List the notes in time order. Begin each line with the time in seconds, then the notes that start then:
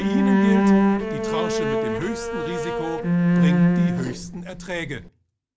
0.00 G3
1.00 A3
2.02 A#3
3.03 F3